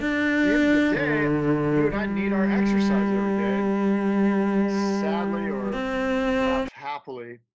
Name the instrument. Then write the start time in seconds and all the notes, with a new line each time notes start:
cello
0.00 D4
0.95 D3
1.92 G3
5.72 C4